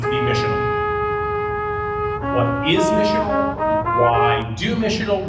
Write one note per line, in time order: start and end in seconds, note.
0.02 2.21 G#4
2.21 2.75 C#4
2.75 3.28 D#4
3.28 3.55 C#4
3.58 3.85 D#4
3.85 4.12 F4
4.13 4.40 G#4